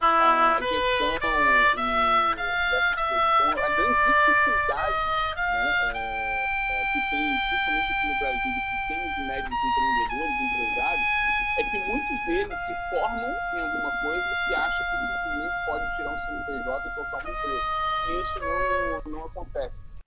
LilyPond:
\new Staff \with { instrumentName = "oboe" } { \time 4/4 \tempo 4 = 101 e'4 b'4 d''4 e''4 | f''4 e''4 d''2 | dis''4 f''4 g''2~ | g''1 |
ais''4 gis''2.~ | gis''4 f''2.~ | f''1~ | f''4 dis''2 cis''4 | }